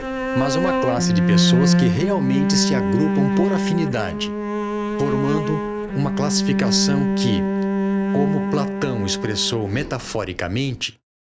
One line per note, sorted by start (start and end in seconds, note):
0.00 0.96 C4
0.96 1.94 F3
1.98 3.91 G3
3.91 5.88 G#3
5.89 9.82 G3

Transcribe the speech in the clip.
mas uma classe de pessoas que realmente se agrupam por afinidade, formando uma classificação que, como Platão expressou metaforicamente,